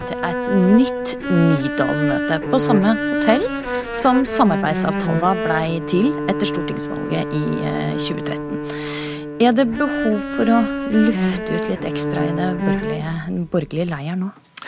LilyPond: \new Staff \with { instrumentName = "cello" } { \time 4/4 \tempo 4 = 148 b2. cis'4 | d'2 d4 d'4~ | d'8 cis'8 b8 ais8 b8 a8 g8 fis8 | g8 e8 a4 d2~ |
d1~ | d1 | d'4 cis'2 d'8 fis8 | a4 d2 g8 a8 | }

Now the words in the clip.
til et nytt Nydalen-møte på samme hotell som samarbeidsavtalen blei til etter stortingsvalget i 2013. Eh, er det behov for å lufte ut litt ekstra i det borgerlige, den borgerlige leiren nå?